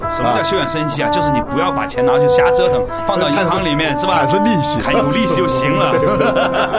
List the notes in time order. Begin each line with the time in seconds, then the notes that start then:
0.01 E4
0.99 D4
1.46 C#4
1.93 B3
2.88 E4
3.87 D4
4.81 C4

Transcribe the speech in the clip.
啊什么叫休养生息啊？就是你不要把钱拿去瞎折腾， 放到银行里面是吧？产生利息还有利息就行了。